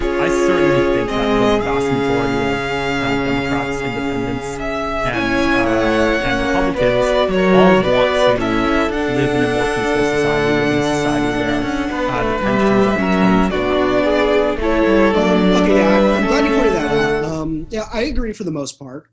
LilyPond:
<<
  \new Staff \with { instrumentName = "violin" } { \time 4/4 \tempo 4 = 111 cis''2 dis''4 f''4~ | f''1~ | f''8 e''4 gis''4 fis''4.~ | fis''8 d''4 cis''4 d''4 e''8~ |
e''8 fis''2.~ fis''8~ | fis''2. e''4~ | e''4 d''2 cis''4 | d''4 e''2 fis''4 | }
  \new Staff \with { instrumentName = "violin" } { \time 4/4 gis'1~ | gis'1~ | gis'4. cis''2~ cis''8~ | cis''8 b'4 ais'4 b'4 a'8~ |
a'1~ | a'2 b'2 | ais'4 fis'4 gis'4 a'4~ | a'4 b'4 a'2 | }
  \new Staff \with { instrumentName = "viola" } { \time 4/4 f'2 c'4 cis'4~ | cis'1~ | cis'4. e'2 cis'8~ | cis'8 fis'2. e'8~ |
e'8 d'2.~ d'8~ | d'2. g'4 | cis'4 d'2 e'4 | d'2 cis'4 a4 | }
  \new Staff \with { instrumentName = "cello" } { \time 4/4 cis'2 gis4 cis4~ | cis1~ | cis4. cis'4 a4 ais8~ | ais8 b4 fis4 b4 cis'8~ |
cis'8 d'2 d4.~ | d4 d'8 cis'8 b8 a8 g4 | fis4 b2 a8 g8 | fis4 g4 a4 d4 | }
>>